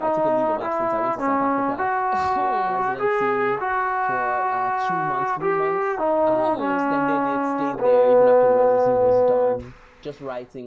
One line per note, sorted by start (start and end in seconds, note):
0.00 0.60 D#4
0.60 1.18 E4
1.18 1.78 C#4
1.78 2.98 F#4
2.98 3.58 G#4
3.60 5.40 F#4
5.40 5.98 G4
5.98 6.57 D#4
6.57 7.77 C#4
7.79 9.59 B3